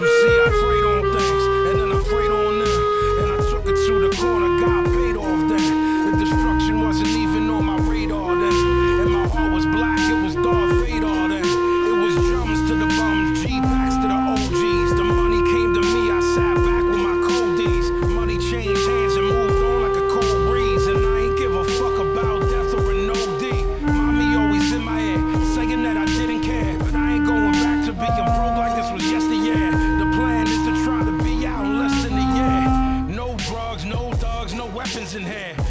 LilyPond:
\new Staff \with { instrumentName = "clarinet" } { \time 4/4 \tempo 4 = 58 ais'8 gis'8 g'4 gis'4. g'8 | f'4 dis'2. | f'4 dis'4 f'8 dis'8 f'4 | dis'4 c'4 f'2~ |
f'2 g'2~ | g'2. d'4 | dis'2 d'4 ais4 | dis'2~ dis'8 cis'8 c'4 | }